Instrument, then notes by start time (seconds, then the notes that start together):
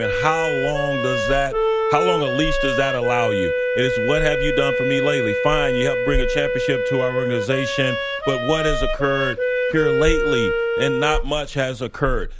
clarinet
0.00 B4
0.73 C#5
1.51 A4
2.23 C#5
3.00 B4
7.49 C#5
8.21 D#5
8.98 C#5
9.36 B4
9.73 A#4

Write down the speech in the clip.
And how long does that, how long a leash does that allow you? It is what have you done for me lately? Fine, you helped bring a championship to our organization, but what has occurred here lately? And not much has occurred.